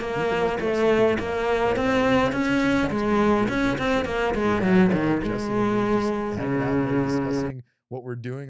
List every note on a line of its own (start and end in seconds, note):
0.00 0.58 A#3
0.60 1.17 A3
1.19 1.76 A#3
1.76 2.32 C4
2.32 2.90 C#4
2.90 3.47 G#3
3.48 3.77 C#4
3.78 4.05 C4
4.05 4.34 A#3
4.34 4.62 G#3
4.62 4.90 F#3
4.92 5.21 D#3
5.23 6.37 G#3
6.37 7.50 C#3